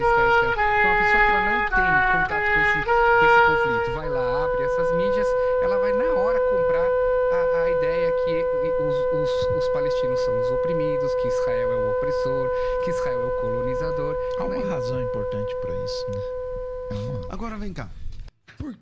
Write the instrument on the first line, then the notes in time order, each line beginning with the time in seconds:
oboe
0.00 A#4
0.56 G#4
1.70 F#4
2.29 G#4
2.86 A#4
4.01 B4